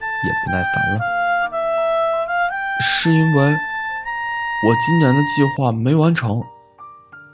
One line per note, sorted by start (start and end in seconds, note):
0.00 0.46 A5
0.46 0.97 G5
0.98 1.49 F5
1.51 2.26 E5
2.26 2.49 F5
2.49 3.00 G5
3.02 4.04 A5
4.04 5.57 A#5